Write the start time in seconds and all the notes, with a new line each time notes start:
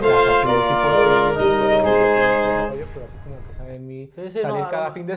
0.00 A3 F4 C5 F5
0.45 A#3 A#4 D5
0.91 G#3
1.34 G3 D#4 D#5
1.83 G#3 G#4 C5